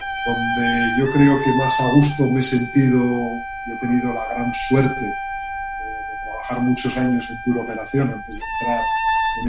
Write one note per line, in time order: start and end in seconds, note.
0.00 1.04 G5
1.04 2.08 A5
2.08 8.39 G5
8.40 9.45 A5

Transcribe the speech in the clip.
donde yo creo que más a gusto me he sentido y he tenido la gran suerte trabajar muchos años en tour operación antes de entrar en